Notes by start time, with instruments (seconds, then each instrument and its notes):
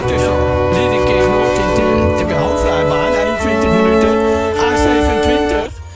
0.00 double bass B2, horn D4, violin F#4 B4
1.10 double bass B3
1.71 double bass A3
2.27 double bass G#3, violin B4 E5
3.38 double bass A3, horn C#4, violin A4
4.52 double bass D4, horn D4, violin F#5